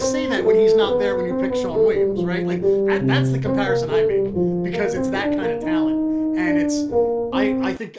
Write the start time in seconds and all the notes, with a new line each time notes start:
0.00 C4
0.44 A3
0.87 B3
1.29 C4
1.49 B3
1.73 A3
1.94 G3
2.16 F3
2.62 G3
3.00 C3
3.45 C4
3.66 A#3
3.89 A3
4.08 G3
4.34 F3
4.73 A#3
4.95 C4
5.22 D4
5.41 A#3
5.62 D#4
6.46 D4
6.91 A#3
7.31 C4